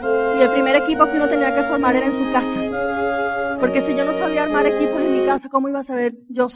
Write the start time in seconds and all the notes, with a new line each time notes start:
0.00 A3 C4 C5 F5
0.90 A#3 C#4 A#4 F#5
1.33 F5
1.78 C4 D#4 D#5
2.23 G#4
2.68 C#4 F5
3.57 F#3 A#4 D#5
4.48 G#3 C4 G#4
4.96 F#4